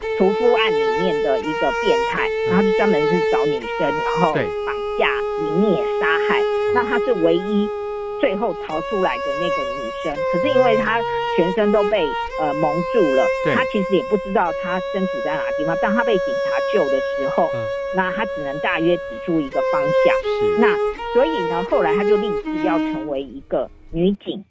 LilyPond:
\new Staff \with { instrumentName = "violin" } { \time 4/4 \tempo 4 = 83 a'2 ais'4 a'4~ | a'4 ais'4 gis'2~ | gis'1 | cis''2 c''4 ais'4 |
gis'8 ais'8 c''2. | cis''1~ | cis''2. c''4 | gis'4 ais'4 gis'4 dis'4 | }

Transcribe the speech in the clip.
屠夫案里面的一个变态，他是专门是找女生，然后绑架、凌虐、杀害。那他是唯一最后逃出来的那个女生，可是因为他全身都被呃蒙住了，他其实也不知道他身处在哪个地方。当他被警察救的时候，那他只能大约指出一个方向。是，那所以呢，后来他就立志要成为一个女警。